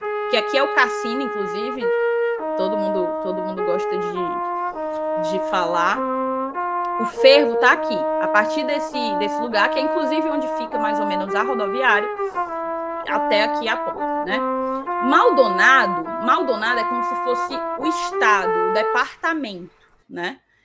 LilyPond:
\new Staff \with { instrumentName = "trombone" } { \time 4/4 \tempo 4 = 101 gis'2. ais'4 | dis'2 gis'4 f'4 | dis'2 c'4 f'4 | ais4 dis'2 d'4 |
dis'2 d'4 g'4 | gis'8 g'16 f'16 e'4 d'4 e'8 d'8 | c'4 f'2 e'4 | f'4. e'8 f'8 g'8 a'4 | }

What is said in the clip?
Que aqui é o cassino, inclusive. Todo mundo, todo mundo gosta de, de falar. O fervo tá aqui, a partir desse, desse lugar, que é inclusive onde fica mais ou menos a rodoviária, até aqui a ponta, né? Maldonado, Maldonado é como se fosse o estado, o departamento, né?